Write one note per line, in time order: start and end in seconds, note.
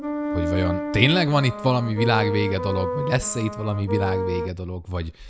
0.00 1.28 D4
1.29 1.93 G#3
1.95 2.55 A#3
2.55 3.19 B3
3.19 3.83 G#3
3.86 4.48 A#3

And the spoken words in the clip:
hogy vajon tényleg van itt valami világvége dolog, vagy lesz-e itt valami világvége dolog, vagy,